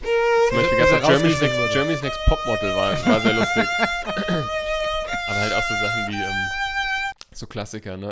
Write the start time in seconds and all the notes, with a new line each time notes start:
0.04 A#4
0.49 C5
1.00 D5
2.03 D#5
3.02 F5
4.05 D#5
5.07 F5
6.12 G5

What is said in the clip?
Zum Beispiel bis er Germany's Next. Germany's Next Popmodel, war, war sehr lustig. Aber halt auch so Sachen wie, ähm, so Klassiker, ne?